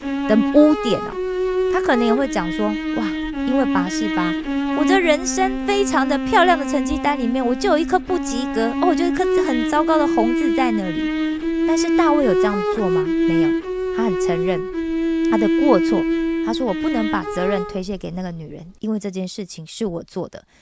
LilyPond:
\new Staff \with { instrumentName = "viola" } { \time 4/4 \tempo 4 = 108 cis'4 gis'4 fis'4. gis'8 | dis'2 cis'4 dis'4 | cis'4 c'2.~ | c'2~ c'8 cis'4.~ |
cis'8 fis'8 dis'8 e'2 dis'8~ | dis'8 e'4. fis'8 gis'8 fis'8 e'8~ | e'8 fis'2 e'4.~ | e'2 dis'4 gis'4 | }